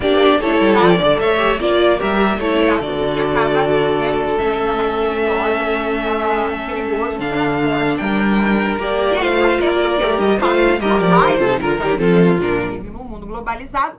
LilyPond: <<
  \new Staff \with { instrumentName = "violin" } { \time 4/4 \tempo 4 = 150 d''4 cis''4 d''4 e''4 | d''4 e''4 cis''4 d''4~ | d''2. e''4~ | e''1~ |
e''2 f''2 | g''2 d''4 f''4 | d''4. dis''8 f''4 dis''8 d''8 | c''4 ais'8 g'8 a'4 ais'4 | }
  \new Staff \with { instrumentName = "violin" } { \time 4/4 g'4 a'4. d''8 cis''4 | d''4 ais'4 a'2~ | a'1~ | a'1~ |
a'1 | ais'2. c''4 | ais'2 c''4 ais'4~ | ais'8 a'8 ais'4 f'2 | }
  \new Staff \with { instrumentName = "viola" } { \time 4/4 d'4 e'4 f'8 a'4 g'8 | f'4 g'4 e'4 fis'4~ | fis'2. cis'4~ | cis'1~ |
cis'2 d'2~ | d'2 g'4 f'4~ | f'4 g'4 f'4 g'4~ | g'8 f'16 dis'16 f'8 dis'16 d'16 c'4 d'4 | }
  \new Staff \with { instrumentName = "cello" } { \time 4/4 ais4 a8 g8 f8 d8 a4 | ais4 g4 a4 d4~ | d2. a4~ | a1~ |
a2 d2 | g2 ais4 a4 | ais4 a8 g8 a4 g8 f8 | dis8 c8 d8 dis8 f4 ais,4 | }
>>